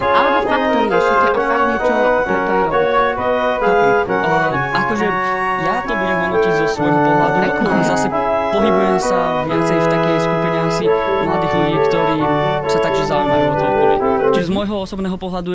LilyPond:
<<
  \new Staff \with { instrumentName = "clarinet" } { \time 4/4 \tempo 4 = 133 cis''4 dis''4 f''4 fis''4~ | fis''2 cis''4 dis''4 | f''4 fis''4 gis''4 ais''4~ | ais''4 gis''4 g''4 fis''4~ |
fis''2 e''2 | dis''4 e''2. | cis''4 d''4 cis''4 d''4 | cis''4 d''4 b'4 a'8 b'16 c''16 | }
  \new Staff \with { instrumentName = "flute" } { \time 4/4 gis'4. ais'8 c''4 cis''4 | b'4 ais'4 cis''4 b'4~ | b'4 ais'8. b'16 cis''2~ | cis''2. a'4~ |
a'4 gis'2 fis'4 | b'1 | a'1~ | a'2 g'2 | }
  \new Staff \with { instrumentName = "trombone" } { \time 4/4 f'4 dis'4 gis'4 cis'4 | dis'4 cis'4 fis'2 | gis'4 cis'8 fis'4 f'8 fis'4~ | fis'4 e'2 d'4~ |
d'4 dis'4 e'4 cis'4 | fis'4 gis'2. | e'4 fis'4 g'8 e'8 fis'4 | e'4 d'2 e'8 c'8 | }
  \new Staff \with { instrumentName = "tuba" } { \time 4/4 cis'4 c'4 ais8 gis8 ais4 | b4 fis4 ais4 b4 | gis4 fis4 cis4 fis4~ | fis4 cis'4 a4 d4 |
cis'4 c'4 cis'4 ais4 | b4 e2. | a8 g8 fis8 d8 a4 d8 fis8 | a8 g8 fis8 d8 g8 a8 c'8 a8 | }
>>